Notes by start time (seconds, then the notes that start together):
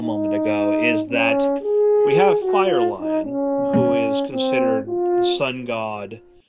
0.00 D#4
1.07 C#4
1.61 G#4
2.41 F#4
2.66 F4
2.99 D#4
3.23 C#4
4.30 C4
4.86 F4